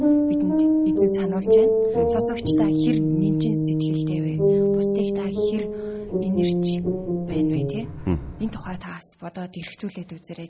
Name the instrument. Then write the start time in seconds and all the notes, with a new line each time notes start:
tuba
0.00 D4
0.49 D#4
0.95 G3
1.46 A3
1.94 A#3
2.44 D#3
4.38 G3
5.34 G#3
6.12 F#3
6.34 F3
6.85 F#3
7.06 F3
7.31 D#3
7.54 C#3